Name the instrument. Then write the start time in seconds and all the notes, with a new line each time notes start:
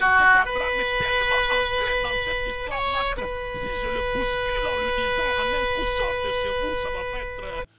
oboe
0.00 F#4
0.45 B4
2.70 C#5
3.16 B4